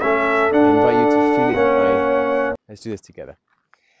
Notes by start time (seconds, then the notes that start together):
0.00 A3 C#4 A4 E5
0.51 D4 F#5
1.53 A#3 C#4 C#5